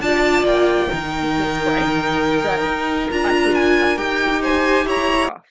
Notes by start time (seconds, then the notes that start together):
0.00 D4 F4 D5 A5
0.43 A#3 G5
0.88 D#3 D#4 A#4
2.65 D#4
3.11 D4 F4 A#5
3.54 G#5
3.96 D#4 G4 G5
4.41 C5 G#5
4.85 E4 C#5 A#5